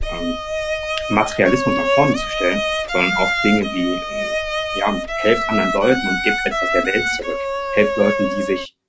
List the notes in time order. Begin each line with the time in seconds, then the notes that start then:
0.02 D#5
1.45 C#5
2.14 D#5
2.88 F5
3.62 D#5
5.07 E5
5.81 F#5
6.51 E5
6.84 F#5
7.22 C#5